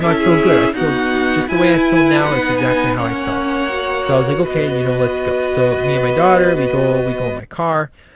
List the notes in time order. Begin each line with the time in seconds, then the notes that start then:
0.00 C#4 E4 A4 E5
0.19 G#4
0.72 B3 D#4 F#4 F#5
1.47 E4 B4 G#5
2.22 B3 D#4 F#5
2.57 G#5
2.97 A#3 C#4 C#5 F#5
3.69 F#4
4.43 B3 B4 D#5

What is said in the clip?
know, I feel good. I feel just the way I feel now is exactly how I felt. So I was like, okay, you know, let's go. So me and my daughter, we go, we go in my car